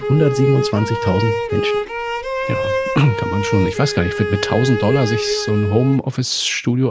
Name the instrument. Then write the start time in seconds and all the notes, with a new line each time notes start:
violin
0.00 G#4
0.74 A#4
1.49 G#4
1.88 A#4
2.23 C5
2.99 A#4
3.74 G#4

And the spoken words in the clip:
127.000 Menschen. Ja, kann man schon. Ich weiß gar nicht, wird mit 1000 Dollar sich so ein Homeoffice-Studio